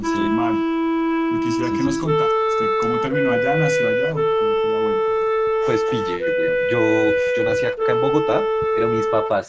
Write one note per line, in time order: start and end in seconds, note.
0.01 2.05 E4
2.05 3.08 A4
3.10 4.14 B4
4.14 6.19 A4
6.19 7.74 B4
7.77 9.31 A4